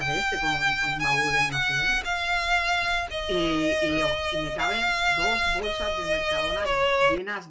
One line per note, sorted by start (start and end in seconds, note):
0.00 0.99 G5
0.99 1.50 G#5
1.51 2.03 F#5
2.04 3.07 F5
3.10 4.58 D#5
4.58 5.61 F5
5.63 6.65 D#5
6.65 7.16 C#5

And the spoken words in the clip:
hace este con, con un baúl en una CBR? Y, y, me caben dos bolsas del Mercadona llenas,